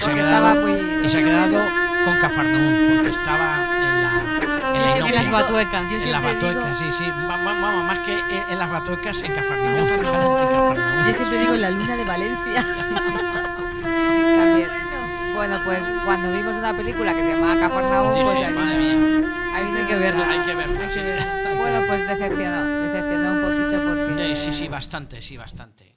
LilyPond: \new Staff \with { instrumentName = "cello" } { \time 4/4 \tempo 4 = 78 d'4 dis'4 f'4 dis'4 | f'4. dis'16 d'16 c'8 f'4.~ | f'1 | g'4 c'4 f'8 e'8 f'4~ |
f'2 e'4 f'4~ | f'2 e'4 c'4 | dis'4 f'2 g'4~ | g'4 d'2. | }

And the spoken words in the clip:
se ha quedado, estaba muy- y se ha Qué quedado con Cafarnaún, porque estaba en la. En Yo la siempre inopia. digo- Batuecas. En las digo- batuecas, sí, sí. Vamos, más que en, en las batuecas, en Cafarnaún. En Cafarnaún. en. Yo siempre digo la luna de Valencia. También. bueno. Bueno, pues cuando vimos una película que se llamaba Cafarnaún, Dije, pues ahí madre mía. Hay que verla. Hay que verla. Hay que sí. verla. Hay que Bueno, verla. pues decepcionó, decepcionó un poquito porque De- Sí, sí, bastante, sí, bastante.